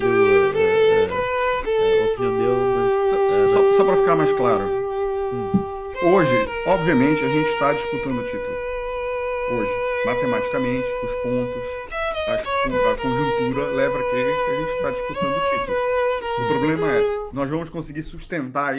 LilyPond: \new Staff \with { instrumentName = "violin" } { \time 4/4 \tempo 4 = 111 g'4 a'4 b'4 a'4 | g'1~ | g'2. c''4 | ais'2. b'4~ |
b'1~ | b'2 e''8 dis''8 cis''8 b'8 | ais'4 b'2. | cis''4 b'4 ais'4 gis'4 | }